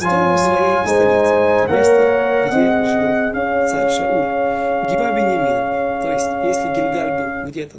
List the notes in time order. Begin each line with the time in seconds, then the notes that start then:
0.00 F3 F4 C#5 G#5
0.41 F#3
0.84 G#3 D#4 C5
1.67 A#3 A#4 C#5 F#5
2.50 C4 G#4 D#5
3.33 C#4 C#5 F5